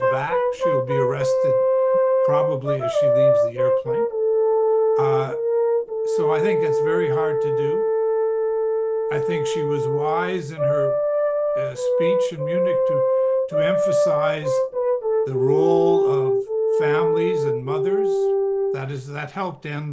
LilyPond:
\new Staff \with { instrumentName = "horn" } { \time 4/4 \tempo 4 = 102 c''8 b'8 c''8 b'8 c''2~ | c''8 d''16 e''16 d''4 c''8 ais'8 a'4~ | a'4 ais'4 a'2~ | a'1~ |
a'2 d''2 | b'4 c''2 d''4~ | d''8 c''8 b'8 a'8 g'2 | a'2 g'2 | }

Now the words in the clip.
back, she'll be arrested probably as she leaves the airplane. Uh, so I think it's very hard to do. I think she was wise in her uh, speech in Munich to to emphasize the role of families and mothers. That is that helped end